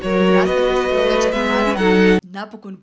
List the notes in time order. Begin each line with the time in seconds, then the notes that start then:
0.00 F#3 F#4 A#4 C#5
0.45 B3 B4 D#5
0.89 A3
1.32 G#3 B3 E5
1.64 C#4
1.76 F#3 D#4 A4 F#5